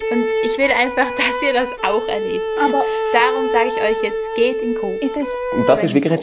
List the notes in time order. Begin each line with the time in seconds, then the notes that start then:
0.00 A4
0.60 B4
1.77 A4
5.21 B4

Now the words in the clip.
Und ich will einfach, dass ihr das auch erlebt. Aber Darum sage ich euch jetzt, geht in Coop. ist es. Und das ist wirklich eine.